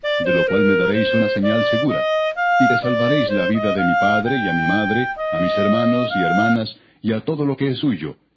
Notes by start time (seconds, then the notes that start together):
0.03 D5
0.25 C5
0.48 A#4
0.93 C5
1.42 D5
1.87 D#5
2.35 F5
2.82 D5
3.29 C5
3.53 D#5
3.76 F5
4.24 G5
5.16 D#5
6.09 F5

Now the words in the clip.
de lo cual me daréis una señal segura. y que salvaréis la vida de mi padre y a mi madre, a mis hermanos y hermanas, y a todo lo que es suyo,